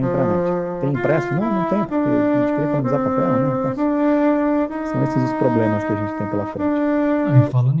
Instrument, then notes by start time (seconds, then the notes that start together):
bassoon
0.01 F3
0.93 F4
1.40 E4
1.89 D4
2.83 C4
3.75 D4
4.69 D#4
6.57 D4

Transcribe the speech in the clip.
a intranet. Tem impresso? Não, não tem, porque a gente queria economizar papel, né? Então, são esses os problemas que a gente tem pela frente. Não, e falando